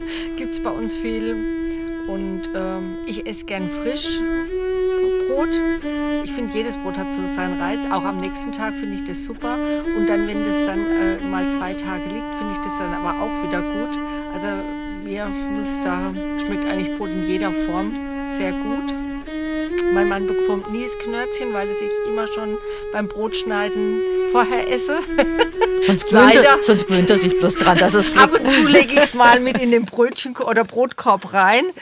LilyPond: \new Staff \with { instrumentName = "viola" } { \time 4/4 \tempo 4 = 67 e'1 | d'8 e'8 fis'4 e'8 d'8 cis'4~ | cis'2~ cis'8 d'8 e'8 d'8 | e'8 cis'8 d'2.~ |
d'4 cis'4 d'4 dis'4 | cis'4. dis'8 f'8 fis'8 gis'4~ | gis'2 fis'2 | e'8 fis'8 gis'4 fis'8. e'16 dis'4 | }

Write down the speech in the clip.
Gibt es bei uns viel. Und ähm, ich esse gern frisch Brot. Ich finde, jedes Brot hat so seinen Reiz. Auch am nächsten Tag finde ich das super. Und dann, wenn das dann äh, mal zwei Tage liegt, finde ich das dann aber auch wieder gut. Also mir, muss ich sagen, schmeckt eigentlich Brot in jeder Form sehr gut. Mein Mann bekommt nie das Knörzchen, weil ich immer schon beim Brotschneiden vorher esse. Sonst gewöhnt, er, sonst gewöhnt er sich bloß dran, dass es geht. Ab und zu lege ich es mal mit in den Brötchen- oder Brotkorb rein